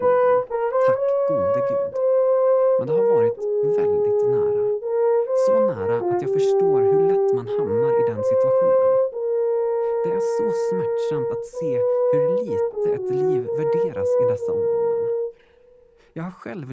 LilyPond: \new Staff \with { instrumentName = "horn" } { \time 4/4 \tempo 4 = 125 b'4 ais'8 c''8 cis''2 | c''2 ais'4 gis'4~ | gis'2 ais'4 c''4 | ais'8 f'8 g'2~ g'8 gis'8 |
ais'4 c''2 ais'4~ | ais'1 | b'2 ais'8 gis'8 fis'4 | ais'4 b'4 ais'2 | }